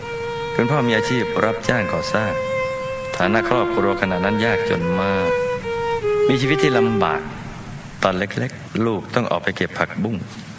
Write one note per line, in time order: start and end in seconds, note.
0.00 1.60 A#4
1.63 3.21 C5
3.21 4.01 F4
4.01 4.80 A#4
4.80 5.60 B4
5.62 6.01 A#4
6.01 6.41 G#4
6.42 7.22 G4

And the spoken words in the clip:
คุณพ่อมีอาชีพรับจ้างก่อสร้างฐานะครอบครัวขณะนั้นยากจนมากมีชีวิตที่ลำบากตอนเล็กๆ ลูกต้องออกไปเก็บผักบุ้ง